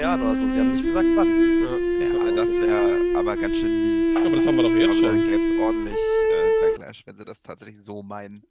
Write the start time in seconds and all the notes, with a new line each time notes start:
0.00 C4
0.83 E4
1.69 F4
3.35 E4
5.91 A4